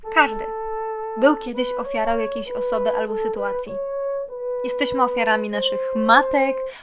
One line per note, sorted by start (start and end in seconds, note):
0.03 1.53 A4
1.53 1.83 B4
1.83 2.44 C#5
2.46 3.07 B4
3.07 3.35 A4
3.35 3.65 B4
3.66 4.27 C#5
4.28 5.50 B4
5.50 6.73 C5